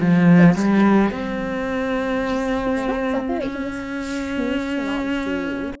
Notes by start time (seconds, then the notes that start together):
0.00 F3
0.55 G3
1.11 C4
3.41 C#4